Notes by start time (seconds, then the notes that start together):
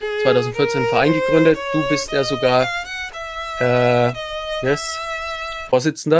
0.00 G#4
0.53 A#4
1.02 C5
1.54 C#5
2.07 D#5
2.59 F5
2.84 F#5
3.13 E5
4.14 D#5
4.65 E5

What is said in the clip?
2014 einen Verein gegründet. Du bist ja sogar, äh, heißt's? Vorsitzender?